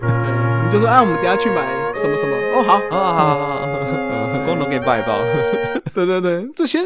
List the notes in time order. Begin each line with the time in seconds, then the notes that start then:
0.00 A#2 C#4 F4 A#4
0.97 A#3 F4 A#4 C#5
1.93 G#3 G#4 C#5 D#5
2.41 C5
2.91 C#4 C#5 F5
3.85 C4
4.81 A#3 A#4 G5